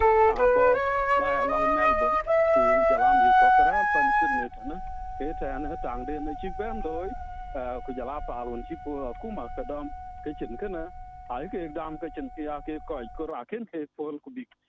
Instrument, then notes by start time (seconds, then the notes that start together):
flute
0.00 A4
0.37 B4
0.74 C#5
1.48 D#5
2.26 E5
2.97 F#5
3.70 G#5
4.44 F#5